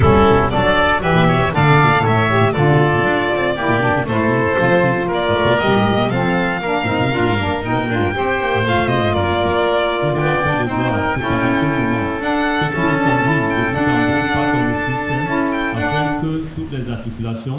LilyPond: <<
  \new Staff \with { instrumentName = "violin" } { \time 4/4 \tempo 4 = 118 a'4 d''4 e''4 f''4 | e''4 d''2. | c''2 d''4 dis''4 | f''2. g''4~ |
g''4 f''8 dis''8 d''2 | g''1 | fis''4 a''4. g''8 fis''4~ | fis''4 a''4. g''8 fis''4 | }
  \new Staff \with { instrumentName = "oboe" } { \time 4/4 e'4 a'4 b'8 cis''8 d''4 | cis''4 a'2 g'4 | a'2 ais'2 | a'4 ais'2. |
c''2 ais'2 | d''4 c''8 ais'8 a'2~ | a'1~ | a'1 | }
  \new Staff \with { instrumentName = "saxophone" } { \time 4/4 cis'4 d'4 g'4 a'4~ | a'8 g'8 f'2 e'8 d'8 | e'4 f'2 g'4 | c'4 d'8 dis'8 f'8 d'8 dis'8 f'8 |
g'4 f'2.~ | f'8 d'8 dis'4 e'2 | d'4 e'8 d'8 e'4 d'4~ | d'2 e'4 d'4 | }
  \new Staff \with { instrumentName = "double bass" } { \time 4/4 g4 fis4 e4 d4 | a,4 d4 d'8 c'8 ais4 | a4 f4 ais8 a8 g4 | f4 ais8 c'8 d'8 ais8 dis'8 d'8 |
c'8 ais8 a4 ais2 | b4 c'4 cis'2 | d'4 cis'2 d'4~ | d'2 cis'4 d'4 | }
>>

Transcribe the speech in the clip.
nous sommes, Seigneur, ce qui t'est dû. Seigneur, c'est-à-dire ce qui t'apporte des louanges le plus de leurs lèvres, en esprit et en vérité. Nous voulons, Père de gloire, que pendant ce moment, que tu nous conduises de bout en bout par ton Esprit Saint, afin que toutes les articulations,